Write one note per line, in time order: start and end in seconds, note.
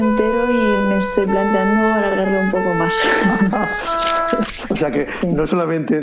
0.00 1.26 B4
1.26 2.22 A4
2.22 2.54 G#4
2.54 3.49 A4
3.51 3.83 G#4
3.84 4.48 E4